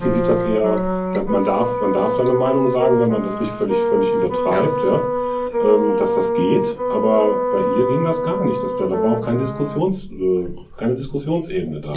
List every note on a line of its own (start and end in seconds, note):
0.00 0.61 F3
0.62 1.23 F#3
1.26 2.78 B3
2.78 3.08 A#3
3.08 3.67 G#3
3.67 4.28 A#3
4.28 5.50 B3
5.52 6.74 A#3
6.76 8.90 B3
8.90 9.21 A3
9.21 9.81 G#3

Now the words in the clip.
Die sieht das eher, man darf, man darf seine Meinung sagen, wenn man das nicht völlig, völlig übertreibt, ja. Ähm, dass das geht, aber bei ihr ging das gar nicht. Das, da, war auch kein Diskussions, äh, keine Diskussionsebene da.